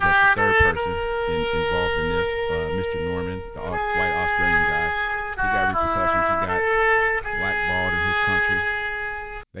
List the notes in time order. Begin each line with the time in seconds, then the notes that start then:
0.00 G4
0.36 A4
0.75 A#4
3.71 G#4
5.36 F#4
5.73 E4
6.47 A4
7.24 G#4